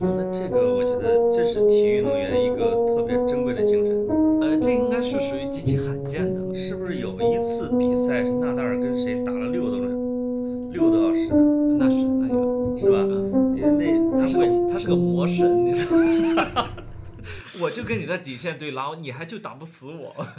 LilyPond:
\new Staff \with { instrumentName = "tuba" } { \time 4/4 \tempo 4 = 117 fis4 b4 ais4 gis4 | cis'8 b8 ais4 b4 gis4 | dis'4 b4 cis'4 cis4 | fis2 ais4 b4~ |
b1~ | b4 e'4 d'4 c'4 | b4 g4 c'8 d'8 e'8 c'8 | f'4 f4 f'4 e'4 | }